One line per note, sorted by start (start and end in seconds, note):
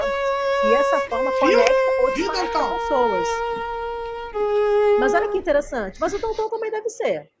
0.00 1.07 C#5
1.11 2.18 C5
2.19 4.32 A#4
4.32 5.39 G#4